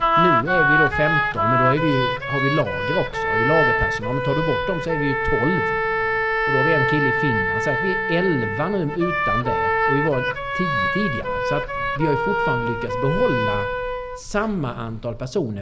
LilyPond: \new Staff \with { instrumentName = "oboe" } { \time 4/4 \tempo 4 = 135 e'4 fis'4 gis'4 e'4 | b'4 cis''4 b'4 a'4~ | a'4 b'2 a'4~ | a'1~ |
a'1~ | a'16 d''4 a'4. b'8 cis''8.~ | cis''4~ cis''16 b'4 cis''8. ais'4~ | ais'4 b'2. | }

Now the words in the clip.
Nu är vi då 15, men då är vi, har vi lager också. Har vi lagerpersonal. Men tar du bort dem så är vi ju 12. Ja. Och då har vi en kille i Finland. Så att vi är 11 nu utan det. Och vi var 10 tidigare. Så att vi har ju fortfarande lyckats behålla samma antal personer.